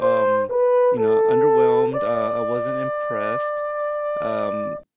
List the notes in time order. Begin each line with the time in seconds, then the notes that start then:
0.00 C5
0.49 B4
0.96 A4
1.92 D5